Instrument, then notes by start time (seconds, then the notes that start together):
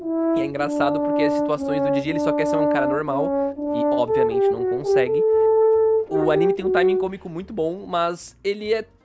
horn
0.00 E4
0.57 D4
1.54 C#4
2.03 D4
3.04 C#4
3.56 D4
4.05 A4
4.30 G4
4.56 F#4
4.84 G4
5.05 A4
6.09 G4
6.19 F#4
6.32 G4
6.58 F#4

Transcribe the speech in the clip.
E é engraçado porque as situações do dia ele só quer ser um cara normal e obviamente não consegue. O anime tem um timing cômico muito bom, mas ele é